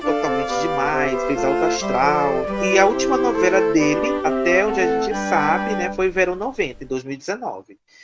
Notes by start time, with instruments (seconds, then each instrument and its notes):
0.00 bassoon D4, viola A4 D5, flute F5
0.25 bassoon C4
0.47 bassoon B3, viola G4
0.90 bassoon C4, viola C5, flute E5
1.11 bassoon B3
1.34 bassoon A3, viola F4, flute F5
1.80 bassoon G3, viola G4, flute E5
1.99 bassoon F3, viola A4, flute D5
2.47 bassoon G3, viola G4 B4
2.69 viola F4
2.88 bassoon C3, viola E4 G4, flute C5
3.32 bassoon A3, viola A4
3.75 bassoon B3, viola D4 G4, flute D5
4.22 bassoon C4, viola C4, flute E5
4.66 bassoon A3, viola A4, flute F#5
5.09 bassoon G3, viola D4 B4, flute G5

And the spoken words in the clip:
totalmente demais, fez Alto Astral. E a última novela dele, até onde a gente sabe, né, foi Verão 90, em 2019.